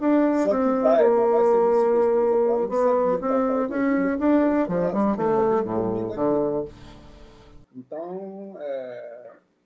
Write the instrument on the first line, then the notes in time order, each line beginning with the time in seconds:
bassoon
0.00 D4
0.50 C4
0.97 A#3
2.68 B3
3.21 C4
3.69 C#4
4.19 D4
4.68 F3
4.92 G3
5.16 A3
5.63 A2
6.15 D3